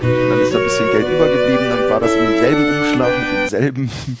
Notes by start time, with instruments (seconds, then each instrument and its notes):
0.00 tuba B2, viola D#4, clarinet F#4, violin B4
0.48 tuba F#3, viola F#4, clarinet A#4, violin C#5
0.99 tuba B3, clarinet B4, violin D5
1.51 viola G4
1.98 tuba C#4, viola E4, clarinet A4, violin E5
2.49 tuba D4, viola D4, violin F#5
2.99 tuba B3, clarinet B4, violin G5